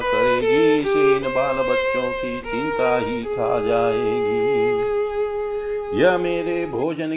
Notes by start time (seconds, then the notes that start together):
0.00 B4
0.40 A4
0.83 G4
1.21 C5
2.43 A#4
3.22 G#4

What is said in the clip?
करेगी? इसे इन बाल बच्चों की चिंता ही खा जाएगी। यह मेरे भोजन